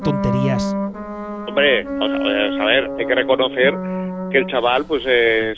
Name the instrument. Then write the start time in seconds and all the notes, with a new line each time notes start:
bassoon
0.00 G3
0.92 G#3
1.82 C#4
2.70 C#3
3.61 F#3